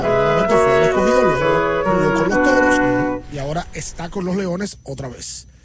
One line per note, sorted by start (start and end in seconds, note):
0.00 0.46 G#3
0.00 0.45 G#4
0.00 0.47 B4
0.00 0.91 E5
0.46 0.91 A#3
0.46 1.39 F#4
0.46 0.95 C#5
0.91 1.36 B3
0.91 1.84 B4
0.91 1.36 D#5
1.39 1.84 E3
1.39 1.85 G#4
1.39 2.30 C#5
1.84 2.28 F#3
1.84 2.08 F#4
1.84 2.29 A#4
2.08 2.30 E4
2.28 3.19 B2
2.28 3.21 D4
2.28 3.20 F#4
2.28 3.22 B4